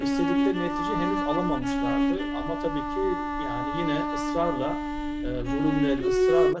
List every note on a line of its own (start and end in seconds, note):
0.00 0.54 C#4
0.54 1.62 D4
1.62 2.16 C#4
2.18 5.44 D4
5.44 5.99 C#4
6.00 6.53 F#4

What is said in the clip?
istedikleri netice henüz alamamışlardı. Ama tabii ki yani yine ısrarla e, zulümlerini, ısrarla